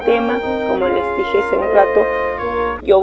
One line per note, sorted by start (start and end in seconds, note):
0.00 0.41 A#3
0.00 0.41 C#4
0.00 0.83 A#4
0.00 0.79 G5
0.41 0.83 C4
0.41 0.80 D#4
0.80 1.63 C#4
0.80 2.77 F4
0.80 1.22 G#4
0.80 1.59 F5
1.23 1.59 A#4
1.59 2.40 A3
1.59 2.38 C5
1.59 2.38 D#5
2.38 2.80 A#3
2.38 2.78 A#4
2.38 2.77 C#5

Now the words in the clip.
tema, como les dije hace un rato, yo